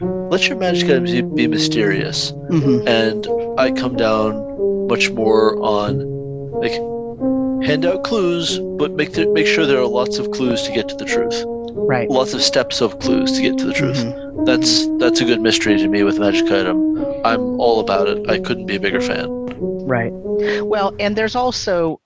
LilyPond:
\new Staff \with { instrumentName = "tuba" } { \time 4/4 \tempo 4 = 92 fis4 f4 dis4 cis4 | gis4 ais8 c'8 cis'4 g4 | gis4 cis4 ais4 c'4 | cis'4 fis4 gis2 |
cis'4 ais4 gis4 cis'4 | c'4 cis'4 dis'4 e'4 | dis'4 e'8 dis'8 cis'8 b8 ais8 gis8 | fis4 b4 fis4 gis4 | }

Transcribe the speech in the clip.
let your magic items be- mysterious. hmm And I come down much more on like hand out clues, but make the, make sure there are lots of clues to get to the truth. Right. Lots of steps of clues to get to the truth. Mhm. That's that's a good mystery to me with magic item. I'm all about it. I couldn't be a bigger fan. Right. Well, and there's also